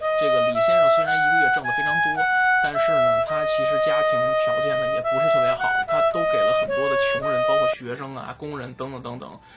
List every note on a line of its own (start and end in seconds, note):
0.00 0.53 D#5
0.53 1.06 E5
1.06 1.60 F#5
1.63 2.16 G#5
2.16 2.70 F#5
2.73 3.27 E5
3.27 5.03 D#5
5.03 5.57 E5
5.57 5.85 F#5
5.87 6.12 E5
6.12 6.66 D#5
6.67 7.21 C#5
7.21 7.74 D#5